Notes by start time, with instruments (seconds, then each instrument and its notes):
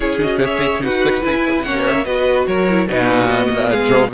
0.00 cello C#4, viola E4, violin G#4 C#5
0.21 viola F#4, violin D#5
0.42 viola G#4, violin C#5 E5
0.80 cello D#4, viola F#4, violin B4 F#5
1.21 viola E4, cello E4, violin G#5
1.62 cello A#3, viola C#4, violin C#5 F#5
1.86 violin E5
2.04 cello B3, viola F#4, violin B4 D#5
2.46 cello F#3, violin A#4 C#5
2.69 viola E4
2.87 cello B2, viola D#4, violin F#4 B4
3.27 cello B3, viola B3, violin D#5
3.50 cello A#3
3.69 cello G#3, violin G#4 F5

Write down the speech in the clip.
250, 260 for the year, and uh, drove